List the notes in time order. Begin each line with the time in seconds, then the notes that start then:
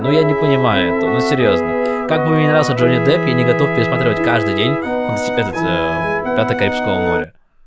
0.00 C#4 E4 G#4 E5
0.71 C4 A4
1.05 F#4
1.38 B3 G#4 B4
2.08 F#4 D#5
2.75 E3 G#4 E5
4.16 E4
4.82 B3 D#4 F#5
5.52 E3 E4 G#5
6.02 G#3
6.24 B3 F#5
6.57 D#4
6.91 A4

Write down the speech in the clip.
Ну я не понимаю это, ну серьезно. Как бы мне не нравился Джонни Депп, я не готов пересматривать каждый день этот э, Пятое Карибского моря.